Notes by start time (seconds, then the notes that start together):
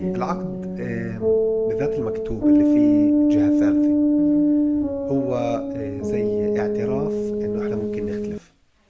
0.00 F#3
1.20 A3
2.41 D4
4.81 C#4
6.00 G#3